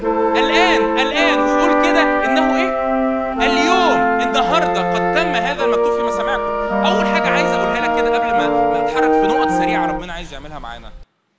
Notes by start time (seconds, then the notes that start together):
0.00 A3 E4 A4 C5
1.11 B3 D4 G4 D5
2.22 C4 E5
3.34 A3 F4 F5
4.44 F3 F4 A4
5.56 A#3 A#4 D5
6.13 G#3
6.67 G3 A#3 D#5
7.22 F3
7.78 D#3 F5
8.34 D3
8.90 D#3 D#4 G5
9.48 F3